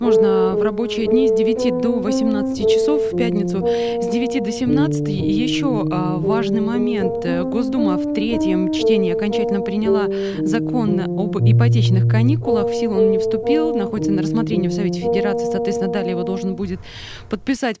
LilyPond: \new Staff \with { instrumentName = "tuba" } { \time 4/4 \tempo 4 = 116 a4 gis4 a4 b4 | c'4 a4 f4 ais4~ | ais4 d4 dis2 | g4 gis8 ais8 c'4 d'4 |
dis'4 a4 ais4 g4 | dis4 f4 ais,2 | ais4 a4 ais4 dis4 | f4 ais2. | }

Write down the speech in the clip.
можно в рабочие дни с 9 до 18 часов в пятницу, с 9 до 17. Еще а, важный момент. Госдума в третьем чтении окончательно приняла закон об ипотечных каникулах. В силу он не вступил, находится на рассмотрении в Совете Федерации, соответственно, далее его должен будет подписать